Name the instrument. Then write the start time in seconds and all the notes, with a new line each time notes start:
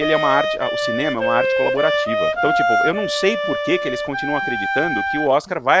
clarinet
0.00 D#5
0.58 D5
1.18 C5
1.76 D5
2.05 D#5
2.35 F5
2.92 D5
4.12 G5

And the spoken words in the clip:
ele é uma arte, o cinema é uma arte colaborativa. Então, tipo, eu não sei por que, que eles continuam acreditando que o Oscar vai